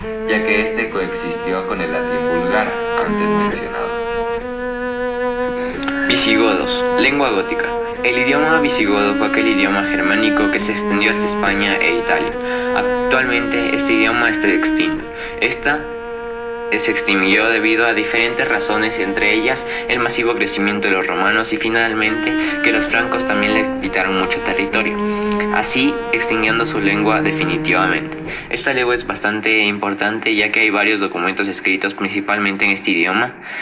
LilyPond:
\new Staff \with { instrumentName = "cello" } { \time 4/4 \tempo 4 = 68 a4 ais4 b4 ais8 gis8 | ais4 b4. cis'4 b8 | ais4 b4 cis'4 d'4 | gis4 ais4 b4 cis'4 |
dis'4 ais2.~ | ais1~ | ais4 dis'8 d'8 c'4 ais4 | gis4 ais4 dis2 | }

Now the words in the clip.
ya que éste coexistió con el latín vulgar antes mencionado. Visigodos, lengua gótica. El idioma visigodo fue aquel idioma germánico que se extendió hasta España e Italia. Actualmente este idioma está extinto. Se extinguió debido a diferentes razones, entre ellas el masivo crecimiento de los romanos y finalmente que los francos también le quitaron mucho territorio, así extinguiendo su lengua definitivamente. Esta lengua es bastante importante ya que hay varios documentos escritos principalmente en este idioma